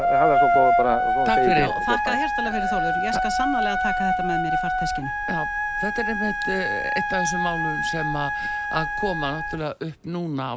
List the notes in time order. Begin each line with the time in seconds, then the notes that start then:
0.00 F5
0.83 F#5
1.67 G#5
2.50 F#5
5.00 G#5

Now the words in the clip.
svo góð bara. Takk fyrir. Þakkaði hérstalega fyrir Þólur. Ég skal sannlega taka þetta með mér í farteskinu. Já, þetta er einmitt eh, eitt af þessum málum sem að koma náttúrulega upp núna á